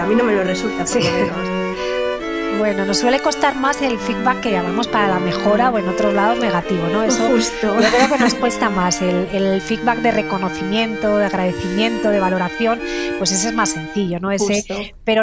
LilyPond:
<<
  \new Staff \with { instrumentName = "violin" } { \time 4/4 \tempo 4 = 136 b'4 fis''4 b'4 cis''4 | d''4 e''4 fis''2~ | fis''4 e''2 d''4~ | d''4 c''4 d''4 dis''4 |
f''4 g''2 f''4~ | f''4 g''2.~ | g''2 ais''4. gis''8 | g''4 gis''4 g''2 | }
  \new Staff \with { instrumentName = "violin" } { \time 4/4 fis'2~ fis'8 b'8 ais'4 | b'4 a'2. | b'2 a'8 g'8 f'4~ | f'4 c''4. ais'8 a'4 |
ais'2 c''2 | ais'1~ | ais'1~ | ais'1 | }
  \new Staff \with { instrumentName = "viola" } { \time 4/4 d'4 cis'4 d'4 fis'4~ | fis'4 e'4 d'2~ | d'2 cis'4 a4 | ais4 f'2 dis'4 |
f'4 dis'2. | d'4 dis'2.~ | dis'2 f'2 | dis'4 f'4 dis'2 | }
  \new Staff \with { instrumentName = "cello" } { \time 4/4 b4 ais4 b4 fis4 | b4 cis'4 d'4. cis'8 | b8 a8 g4 a4 d4 | g4 a4 ais4 c'4 |
d'4 dis'4 c'4 gis4 | ais4 dis2.~ | dis4 dis'4 d'2 | dis'4 d'4 dis'2 | }
>>